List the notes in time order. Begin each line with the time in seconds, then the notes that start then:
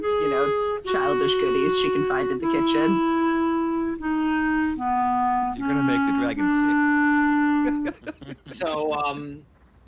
0.00 G#4
0.84 F#4
2.39 E4
3.98 D#4
4.76 B3
5.57 C#4
6.34 D4